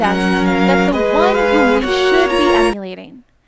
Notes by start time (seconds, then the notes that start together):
0.00 F#3 C#4 A#4 F#5
0.45 F5
0.90 G#3 G#4 B4 D#5
1.33 F5
1.81 A#3 F#4 C#5 F#5
2.29 F4 A#5